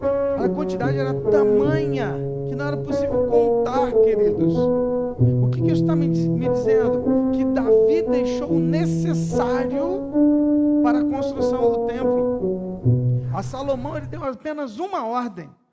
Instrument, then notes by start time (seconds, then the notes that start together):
tuba
0.01 C#4
0.41 F#3
0.81 C#3
1.24 G#3
1.64 C#3
2.89 C#4
3.10 B3
3.29 A#3
3.73 B3
3.92 A3
4.11 G#3
4.37 E3
4.54 B3
5.19 B2
5.59 E3
6.43 B3
6.63 A3
6.82 B3
7.05 C4
7.65 A3
8.06 B3
8.46 E3
9.32 B3
9.71 C#4
10.12 D4
11.15 C#4
11.38 B3
11.59 A#3
12.01 B3
12.40 F#3
12.84 B2